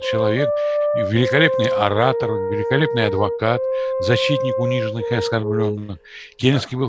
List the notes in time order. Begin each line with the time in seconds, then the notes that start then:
0.00 C5
0.36 D5
1.14 C5
1.88 A#4
3.44 C5
4.98 A#4
5.39 G#4